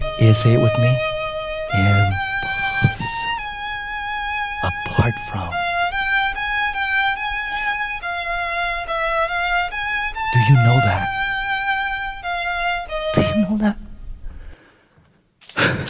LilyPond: \new Staff \with { instrumentName = "violin" } { \time 4/4 \tempo 4 = 142 dis''1 | f''4 g''2 ais''4 | gis''1~ | gis''4 f''4 g''4 gis''4 |
g''4 gis''2 f''4~ | f''4 e''4 f''4 gis''4 | a''4 f''4 g''2~ | g''4 f''4. dis''4. | }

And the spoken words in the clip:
is, say it with me, impossible apart from Him. Do you know that? Do you know that?